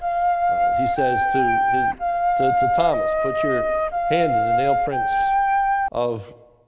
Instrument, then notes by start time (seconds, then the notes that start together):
flute
0.00 F5
0.95 G5
1.99 F5
2.91 D#5
3.90 F5
4.90 G5